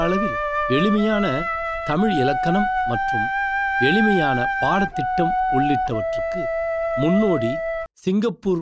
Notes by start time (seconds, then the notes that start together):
0.00 D5
0.97 E5
1.96 F#5
2.92 G5
4.91 F#5
5.91 E5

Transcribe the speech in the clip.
அளவில் எளிமையான தமிழ் இலக்கணம் மற்றும் எளிமையான பாடத்திட்டம் உள்ளிட்டவற்றுக்கு முன்னோடி சிங்கப்பூர்